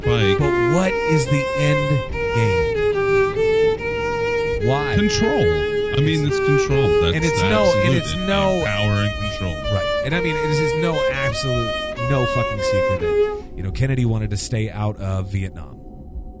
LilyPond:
\new Staff \with { instrumentName = "violin" } { \time 4/4 \tempo 4 = 143 gis'8 g'8 f'4 ais'4 c''4~ | c''4 ais'4. gis'8 g'4 | a'4 ais'2 gis'4~ | gis'2. g'4 |
gis'4 ais'4 c''4 dis''4~ | dis''2. d''4 | ais'2 c''8 cis''8 dis''4~ | dis''8 cis''4. c''4 gis'4 | }